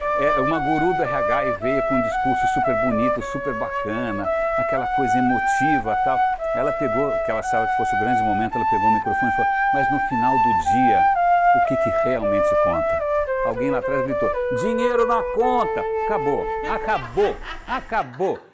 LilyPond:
\new Staff \with { instrumentName = "flute" } { \time 4/4 \tempo 4 = 113 d''4 fis''4 d''4 e''4 | fis''4 e''8 d''8 cis''2 | e''4 fis''4 g''4 fis''4 | e''2 fis''2 |
a''4 g''2 a''4 | g''4 f''4 e''4 d''4 | e''8 d''8 c''8 b'8 c''8 d''8 b'4~ | b'4 a'2. | }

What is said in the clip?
É uma guru do RH e veio com um discurso super bonito, super bacana, aquela coisa emotiva tal. Ela pegou, o que ela achava que fosse o grande momento, ela pegou o microfone e falou: Mas no final do dia, o que, que realmente conta? Alguém lá atrás gritou: Dinheiro na conta! Acabou, acabou, acabou.